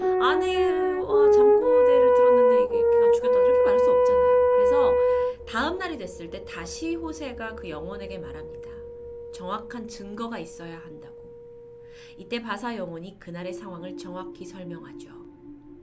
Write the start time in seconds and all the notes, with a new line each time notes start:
0.00 F#4
1.08 G#4
1.61 B4
2.70 A#4
3.21 B4
5.36 A#4